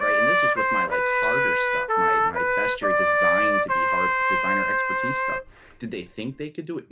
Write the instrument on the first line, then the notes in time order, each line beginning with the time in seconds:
trumpet
0.00 D5
0.56 C5
0.90 B4
1.88 A4
2.34 B4
2.82 D5
3.68 C5